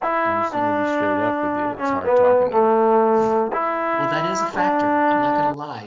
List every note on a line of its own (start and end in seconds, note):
0.02 0.52 E4
0.52 1.77 D4
1.77 2.03 C#4
2.04 2.50 B3
2.50 3.51 A3
3.52 4.53 E4
4.56 5.54 D4